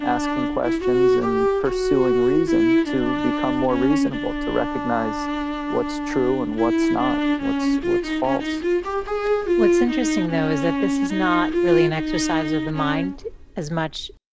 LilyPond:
\new Staff \with { instrumentName = "viola" } { \time 4/4 \tempo 4 = 146 d'4. e'8 fis'4 g'4 | fis'2 e'4 d'4~ | d'4 cis'4 d'2~ | d'1 |
e'4 d'4 cis'4 f'8 dis'8 | cis'8 dis'8 f'8 g'8 gis'4 f'4 | dis'4 cis'2 dis'4 | f'4 dis'2 cis'4 | }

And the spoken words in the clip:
asking questions and pursuing reason to become more reasonable, to recognize what's true and what's not, what's what's false. What's interesting though is that this is not really an exercise of the mind as much